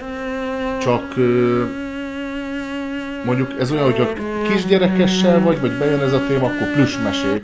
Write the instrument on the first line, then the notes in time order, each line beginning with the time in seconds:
cello
0.00 C4
0.91 C#4
3.70 A3
4.18 G#3
4.60 F#3
5.55 C#4
6.45 D4
6.91 C#4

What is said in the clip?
csak ö, mondjuk ez olyan, hogy a kisgyerekessel vagy, vagy bejön ez a téma, akkor plüsmesék.